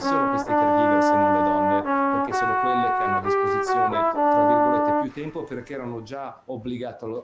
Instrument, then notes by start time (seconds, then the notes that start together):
trombone
0.00 C#4
0.46 D4
1.83 C#4
2.31 F#4
3.24 G4
3.67 F#4
3.92 E4
4.15 D4